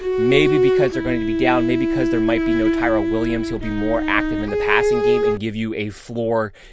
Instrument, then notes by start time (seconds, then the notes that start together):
viola
0.00 F#4
0.91 E4
3.60 D#4
4.47 G#4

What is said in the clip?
Maybe because they're going to be down. Maybe because there might be no Tyrell Williams. He'll be more active in the passing game and give you a floor